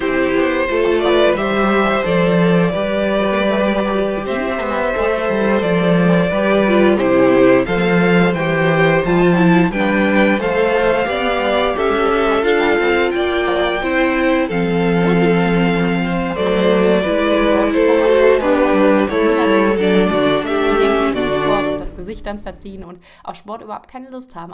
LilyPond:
<<
  \new Staff \with { instrumentName = "violin" } { \time 4/4 \tempo 4 = 88 c''4. d''8 e''4 d''4~ | d''2~ d''16 e''4.~ e''16~ | e''16 d''2 c''4 f''8.~ | f''16 g''4 a''4 g''4 f''8.~ |
f''4~ f''16 e''4 f''4 g''8.~ | g''4~ g''16 f''2~ f''8. | d''2 c''4 b'4 | cis''4 d''4 e''4 d''4 | }
  \new Staff \with { instrumentName = "violin" } { \time 4/4 g'4 a'8 b'8 c''2 | b'2~ b'16 c''4.~ c''16~ | c''4~ c''16 b'4 g'4 c''8.~ | c''2~ c''16 b'4 c''8.~ |
c''16 d''4 a'2 d''8.~ | d''16 c''4 a'2~ a'16 c''8~ | c''4 b'4 a'4 d'4 | e'4 a'8 fis'8 g'4 fis'4 | }
  \new Staff \with { instrumentName = "viola" } { \time 4/4 e'4 f'4 g'4 a'4 | g'2.~ g'16 a'8.~ | a'4~ a'16 g'8 f'8 e'4 a'8.~ | a'16 g'4 f'8 e'8 d'4 a'8.~ |
a'16 g'2 f'4.~ f'16~ | f'16 e'4 c'2~ c'8. | a4 e'4. fis'8 g'4 | a'4 d'4. cis'8 d'4 | }
  \new Staff \with { instrumentName = "cello" } { \time 4/4 c'8 b8 a4 g4 f4 | g2~ g16 c'8 b8 a8 g16~ | g16 f4 g4 c4 f8.~ | f16 e4 f4 g4 a8.~ |
a16 b4 cis'4 d'8 c'8 ais8.~ | ais16 c'4 f2~ f8. | fis4 gis4 a4 b8 g8 | a8 g8 fis8 d8 a4 d4 | }
>>